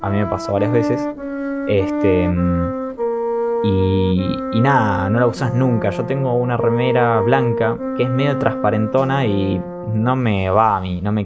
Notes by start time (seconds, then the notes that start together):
0.00 E4
0.54 D4
1.16 C#4
1.77 D4
2.34 C4
2.97 A#3
4.15 C4
5.35 F3
6.57 A#3
7.76 C4
8.96 F3